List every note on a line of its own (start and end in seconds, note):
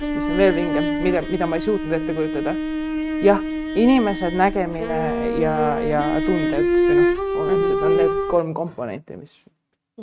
0.00 1.20 D4
1.21 4.79 D#4
4.79 5.98 A#3
5.98 6.56 D#4
6.56 7.15 F4
7.15 8.35 G4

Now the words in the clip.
mis on veel vingem, mida, mida ma ei suutnud ette kujutada. jah, inimesed, nägemine ja, ja tunded või noh, olemused mm -hmm. on need kolm komponenti, mis,